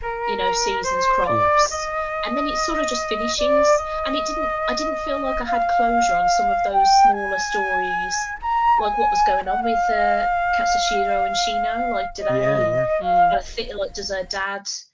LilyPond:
\new Staff \with { instrumentName = "flute" } { \time 4/4 \tempo 4 = 143 ais'2 c''4 d''4 | dis''1 | d''4 dis''2.~ | dis''4 f''2. |
g''4 gis''2. | ais''4 gis''4. fis''8 f''4~ | f''1~ | f''4 dis''2 f''4 | }